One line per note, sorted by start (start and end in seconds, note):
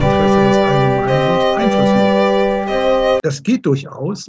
0.00 1.06 G3
0.00 3.20 G4
0.00 1.05 B4
0.00 1.06 D5
1.06 1.60 C4
1.06 1.59 C5
1.06 1.58 D#5
1.58 2.67 G3
1.58 2.67 B4
1.58 2.65 D5
2.67 3.20 C4
2.67 3.20 C5
2.67 3.20 D#5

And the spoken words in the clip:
Interesse des Allgemeinwohls Einfluss nehmen. Das geht durchaus.